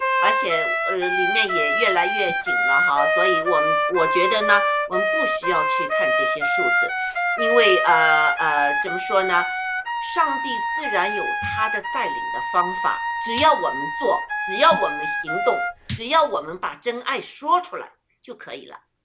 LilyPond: \new Staff \with { instrumentName = "trumpet" } { \time 4/4 \tempo 4 = 122 c''4 e''4 g''4 e''4 | g''4 f''4 dis''4 d''4 | c''4 d''4 dis''4 c''4 | dis''4 f''4 fis''8 f''8 dis''4 |
f''4 gis''4 fis''2 | ais''2 gis''2 | ais''1~ | ais''4 gis''2 f''4 | }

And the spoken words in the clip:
而且呃，里面也越来越紧了哈，所以我们我觉得呢，我们不需要去看这些数字，因为呃呃，怎么说呢？上帝自然有他的带领的方法，只要我们做，只要我们行动，只要我们把真爱说出来就可以了，